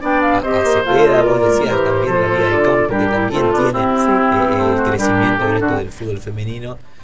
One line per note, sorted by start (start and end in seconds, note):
0.00 0.42 B3
0.00 0.41 D4
0.00 0.42 D5
0.00 0.21 G5
0.21 0.42 F5
0.42 0.63 C4
0.42 0.84 G4
0.42 1.24 C5
0.42 0.83 D#5
0.63 0.84 A#3
0.84 1.26 A3
0.84 1.67 F4
0.84 1.05 F5
1.05 1.25 D#5
1.24 1.68 A#3
1.24 2.06 A#4
1.24 1.66 D5
1.67 2.07 E3
1.67 2.08 G4
1.67 2.50 C5
2.06 2.49 F3
2.06 2.89 F4
2.06 2.88 A4
2.50 2.90 D3
2.50 2.89 D5
2.89 3.31 G3
2.89 3.10 D4
2.89 3.31 G4
2.89 3.29 A#4
3.12 3.30 E4
3.29 3.54 A3
3.29 3.51 C4
3.29 3.72 F4
3.29 3.70 A4
3.51 3.72 B3
3.51 3.72 D4
3.72 4.34 C4
3.72 4.97 C4
3.72 4.75 E4
3.72 4.55 G4
4.36 4.57 B3
4.56 4.96 A3
4.56 4.98 C5
4.76 4.97 F#4
4.96 5.37 G3
4.96 5.39 D4
4.96 5.60 G4
4.96 5.37 A#4
5.37 5.58 C3
5.37 5.59 D#4
5.37 5.79 A4
5.59 5.81 D3
5.59 5.69 D4
5.59 5.81 F#4
5.69 5.79 C4